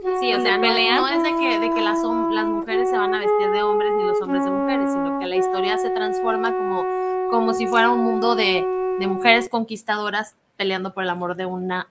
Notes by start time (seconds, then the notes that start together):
0.00 F#4
1.06 E4
2.66 F#4
3.19 G#4
4.22 C#4
5.29 F#4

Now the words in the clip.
Sí, o sea, no, es de que, de que las, las mujeres se van a vestir de hombres ni los hombres de mujeres, sino que la historia se transforma como, como si fuera un mundo de, de mujeres conquistadoras peleando por el amor de, una,